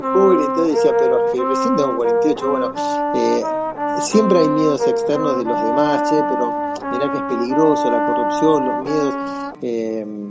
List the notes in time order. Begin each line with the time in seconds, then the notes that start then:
0.00 C4
0.71 A#3
1.36 C4
2.01 A#3
2.40 C4
2.74 D4
3.41 D#4
3.75 D4
4.11 C4
4.77 A#3
5.12 C4
5.44 D4
6.81 C#4
7.48 D4
8.86 C#4